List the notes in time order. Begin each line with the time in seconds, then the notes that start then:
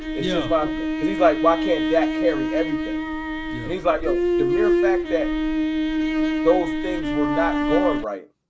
0.00 D#4
4.04 F4
5.04 D#4
7.03 D4